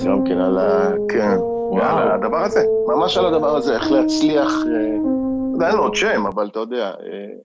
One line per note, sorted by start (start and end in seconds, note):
0.00 0.59 C4
0.59 1.22 G#3
1.26 2.50 A#3
2.50 3.13 A3
3.13 3.76 A#3
3.80 5.03 D#4
5.03 5.65 C4
5.65 6.28 G#3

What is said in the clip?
גם כן על ה... כן, וואו. על הדבר הזה, ממש על הדבר הזה, איך להצליח, אה, לא אין לו עוד שם, אבל אתה יודע, אה,